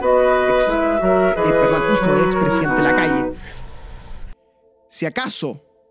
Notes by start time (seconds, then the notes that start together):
0.00 B3 F#4 B4 D#5
0.66 G#3 E4 E5
0.98 F#3 F#4 A#4
1.33 E3 G#4 B4 D#5
1.68 C#5
1.99 F#3 F#4
2.34 A#4
2.47 E4
2.62 B2 D#4 F#4 B4